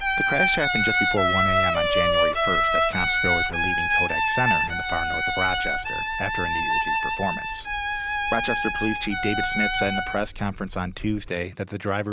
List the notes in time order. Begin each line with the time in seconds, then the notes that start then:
0.00 G5
0.59 F#5
1.16 E5
1.74 D5
2.35 E5
2.92 F#5
3.53 G#5
4.09 A5
4.69 F#5
5.84 A5
7.64 G#5
9.09 F#5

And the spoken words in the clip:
The crash happened just before 1 a.m. on January 1st as concertgoers were leaving Kodak Center in the far north of Rochester after a New Year's Eve performance. Rochester Police Chief David Smith said in a press conference on Tuesday that the driver